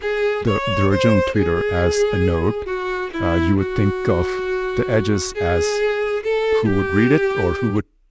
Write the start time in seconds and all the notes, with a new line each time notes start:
0.01 G#4
0.46 C#5
0.90 C5
1.33 G#4
2.65 F#4
3.13 E4
3.58 F#4
5.34 G#4
6.23 A4
6.65 G4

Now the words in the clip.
the the original Twitter as a node, uh, you would think of the edges as who would read it or who would